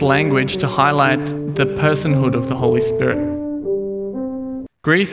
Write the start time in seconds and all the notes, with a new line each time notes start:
0.00 G3
0.51 F#3
1.03 D3
1.54 G3
2.07 C4
2.60 A3
3.11 D4
3.64 G3
4.13 C4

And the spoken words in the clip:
language to highlight the personhood of the Holy Spirit. Grief